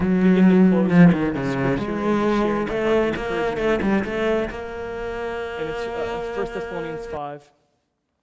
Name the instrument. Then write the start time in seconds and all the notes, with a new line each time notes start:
cello
0.00 F#3
0.89 F3
1.12 D#3
1.34 C#3
1.77 G#3
2.68 A3
3.16 A#3
3.57 A3
3.81 G3
4.04 A3
4.50 A#3